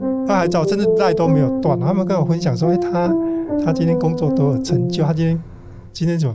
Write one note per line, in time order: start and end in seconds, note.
0.00 0.41 C4
0.43 0.62 F3
0.62 0.81 G3
0.81 1.22 A3
1.24 1.64 C4
1.64 2.63 F3
2.63 3.03 F4
3.05 3.46 E4
3.48 3.67 D4
3.67 3.86 C4
3.86 4.26 B3
4.26 4.66 C4
4.68 5.08 F3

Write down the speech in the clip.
他还找，甚至赖都没有断。他们跟我分享说：“哎，他他今天工作多有成就。他今天今天怎么？